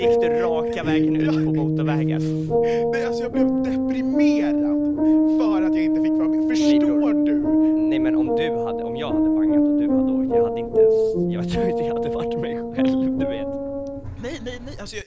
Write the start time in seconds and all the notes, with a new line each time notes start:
0.00 A#3
0.83 D#3
2.50 A#3
3.33 C4
4.12 D4
4.97 D#4
6.59 D4
7.43 D#4
8.26 A#3
9.09 D#4
9.48 D4
9.87 C4
10.30 A#3
10.73 A3
11.14 F3
11.53 A#3
12.76 C4
13.18 C#4